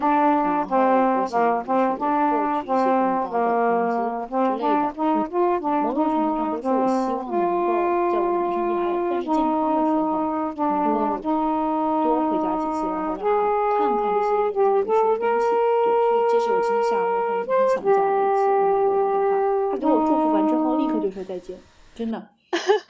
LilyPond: \new Staff \with { instrumentName = "saxophone" } { \time 4/4 \tempo 4 = 91 d'4 c'4 ais8 c'8 d'4 | c'4 ais4. c'8 d'8 dis'8 | f'8 d'8 dis'4 c'4 f'4~ | f'2 dis'2 |
d'4 dis'2. | gis'2 g'8 a'8 ais'4~ | ais'2~ ais'8 c''8 g'4~ | g'2 dis'2 | }